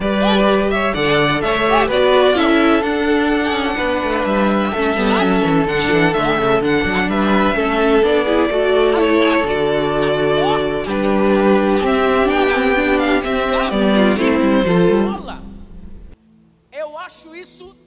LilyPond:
<<
  \new Staff \with { instrumentName = "violin" } { \time 4/4 \tempo 4 = 127 d''4. e''8 fis''4 e''4 | d''4 e''4 fis''2~ | fis''4 e''2. | fis''4 e''4 fis''4 e''4~ |
e''4 d''2 cis''4 | d''2. b'4~ | b'4 e''4 g''4. f''8 | e''4 d''4 c''2 | }
  \new Staff \with { instrumentName = "violin" } { \time 4/4 b'4. cis''8 d''4 cis''4 | b'4 a'2. | b'2 a'2~ | a'2. b'4 |
a'4. gis'8 a'2~ | a'2. g'4~ | g'1~ | g'4. f'8 e'4 a'4 | }
  \new Staff \with { instrumentName = "viola" } { \time 4/4 g'2 a'4. g'8 | fis'4 e'4 d'2~ | d'2 cis'8 b8 cis'4 | d'4 a4 d'2 |
cis'4 d'8 e'8 fis'4 e'4 | fis'2. d'4~ | d'4 c'4 d'8 c'8 d'4 | c'4 b4 c'4 f'4 | }
  \new Staff \with { instrumentName = "cello" } { \time 4/4 g2 d4 a4 | b4 cis'4 d'4. cis'8 | b8 a8 g4 a8 g8 fis8 e8 | d8 e8 d8 cis8 d8 fis8 g4 |
a4 b4 a2 | d2. g4~ | g4 c'4 b2 | c'4 g4 a8 g8 f8 g8 | }
>>